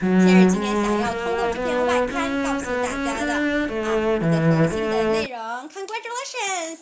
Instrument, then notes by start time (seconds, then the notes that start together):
cello
0.01 F#3
0.53 G#3
1.07 A#3
1.56 B3
2.11 C#4
2.64 B3
2.90 C#4
3.18 D4
3.68 A3
4.21 E3
4.71 A3